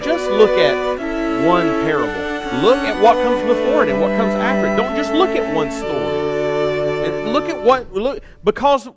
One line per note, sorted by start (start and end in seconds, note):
0.00 0.97 B3
0.00 1.00 F#4
0.00 0.97 B4
0.00 0.97 D5
0.97 1.94 C#4
0.97 1.95 E4
0.97 2.92 A4
0.97 1.94 E5
1.95 2.43 D4
1.95 4.86 D4
1.95 3.87 F#5
2.44 2.92 C#4
2.92 3.40 B3
2.92 4.85 B4
3.41 3.87 A3
3.87 4.84 G3
3.87 5.81 E5
4.85 5.83 A3
4.85 5.83 C#4
4.85 7.76 A4
5.81 7.76 D3
5.81 7.77 F#4
5.81 7.74 D5